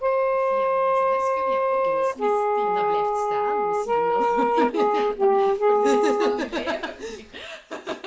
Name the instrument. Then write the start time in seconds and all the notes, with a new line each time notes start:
saxophone
0.00 C5
2.18 G#4
3.85 A#4
4.71 G#4
5.15 G4
5.57 G#4